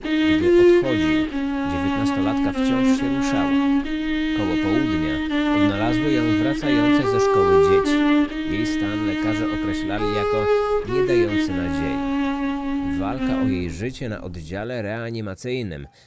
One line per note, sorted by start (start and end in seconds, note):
0.04 0.41 D#4
0.41 0.83 F4
0.84 1.26 D#4
1.31 2.54 C#4
2.54 2.96 C4
2.98 3.83 C#4
3.85 5.30 D#4
5.30 5.72 D4
5.73 6.58 D#4
6.63 7.02 D4
7.02 7.84 G4
7.84 8.26 D4
8.30 9.98 D#4
9.98 10.83 G#4
10.87 11.07 F#4
11.07 11.28 F4
11.28 11.48 D#4
11.48 13.17 C#4
13.17 13.60 C4